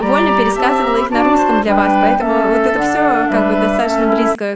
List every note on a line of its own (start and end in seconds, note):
0.00 0.56 G3
0.00 1.09 G4
0.00 0.54 D5
0.00 0.55 A#5
0.54 1.11 C4
0.54 1.09 E5
0.54 0.82 A5
0.82 0.95 A#5
0.95 1.08 B5
1.09 1.66 D4
1.09 1.63 F#4
1.09 1.37 D5
1.09 1.65 A5
1.37 1.64 C5
1.63 2.20 G3
1.63 2.17 D4
1.63 2.19 B4
1.63 2.21 G5
2.18 2.72 A3
2.18 2.73 C#4
2.18 3.28 A4
2.18 2.75 E5
2.72 3.26 D3
2.72 3.83 D4
2.72 3.28 F#5
3.28 3.82 G3
3.28 3.81 B4
3.28 4.35 E5
3.81 4.35 A3
3.81 4.35 C#4
3.81 4.07 A4
4.07 4.34 E4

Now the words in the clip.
вольно пересказывала их на русском для вас. Поэтому вот это все как бы достаточно близко